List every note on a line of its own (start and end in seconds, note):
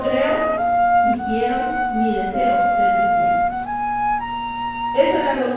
0.00 0.57 D#5
0.57 1.15 F5
1.16 2.32 F#5
2.32 3.49 F5
3.49 3.64 F#5
3.65 4.19 G#5
4.19 5.36 A#5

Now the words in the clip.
creo, ni quiero, ni deseo ser cristiano. Eso era lo